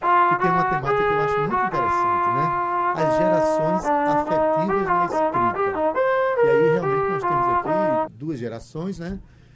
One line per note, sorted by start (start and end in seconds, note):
0.02 0.39 F4
0.39 0.82 F#4
0.85 1.49 G#4
1.50 1.71 F#4
1.72 2.97 F4
2.97 3.82 D#4
3.83 4.26 D4
4.26 4.68 D#4
4.68 4.87 G4
4.87 5.08 F4
5.12 5.33 D#4
5.33 5.54 F4
5.55 5.74 G4
5.74 5.95 D#4
5.95 6.36 C5
6.36 6.79 A#4
6.82 7.22 G4
7.22 7.64 F4
7.66 8.08 D#4